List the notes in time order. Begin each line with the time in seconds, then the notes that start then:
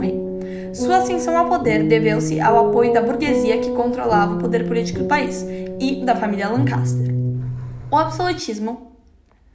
0.00 F#3
0.78 B3
1.64 D#3
2.44 G#3
2.83 A#3
3.25 B3
4.10 F3
4.93 F#3
6.56 B2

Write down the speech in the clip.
rei. Sua ascensão ao poder deveu-se ao apoio da burguesia que controlava o poder político do país e da família Lancaster. O absolutismo